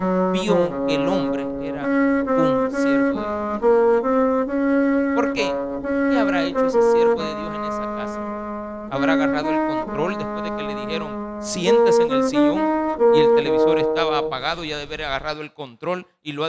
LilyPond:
\new Staff \with { instrumentName = "bassoon" } { \time 4/4 \tempo 4 = 134 fis4 f8 cis2~ cis8 | cis'4 c'4 cis'4 gis4 | ais4 c'4 cis'2 | cis4 cis'4. c'8 ais4 |
gis1 | cis'4 dis'4 gis2~ | gis2 ais4 c'8 d'8 | dis'4 ais4 dis2 | }